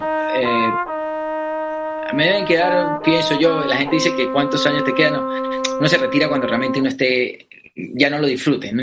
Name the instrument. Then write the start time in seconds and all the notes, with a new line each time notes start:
trombone
0.00 D#4
0.44 F4
0.86 D#4
2.58 D4
3.01 D#4
3.42 C#4
3.89 C4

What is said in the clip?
eh, me deben quedar, pienso yo, la gente dice que cuántos años te quedan. No, uno se retira cuando realmente uno esté, ya no lo disfrute, ¿no?